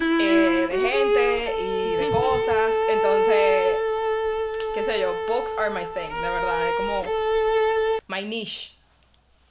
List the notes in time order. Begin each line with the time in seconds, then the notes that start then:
0.00 E4
0.71 F#4
0.91 G#4
1.45 A4
6.09 A#4
7.05 A4